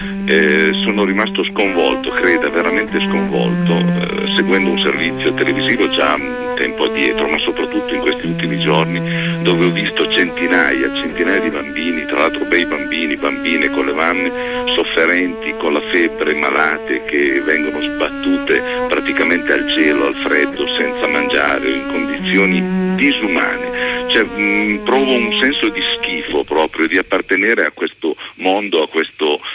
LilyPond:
\new Staff \with { instrumentName = "cello" } { \time 4/4 \tempo 4 = 73 g2 c'8 b8 a8 g8 | f4 g4 c4 c'8 b8 | a4 b4 e2 | a8 b8 cis'8 a8 d'2 |
cis'4 b4 a2~ | a4 d'4 cis'8 b8 cis'8 d'8~ | d'8 cis'8 b4 cis'4 fis4 | b4. ais8 gis4 ais4 | }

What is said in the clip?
eh, sono rimasto sconvolto, creda, veramente sconvolto, eh, seguendo un servizio televisivo già un tempo addietro, ma soprattutto in questi ultimi giorni, dove ho visto centinaia, centinaia di bambini, tra l'altro bei bambini, bambine con le mamme, sofferenti, con la febbre, malate, che vengono sbattute praticamente al gelo, al freddo, senza mangiare, in condizioni disumane. Cioè, mh, provo un senso di schifo proprio di appartenere a questo mondo, a questo,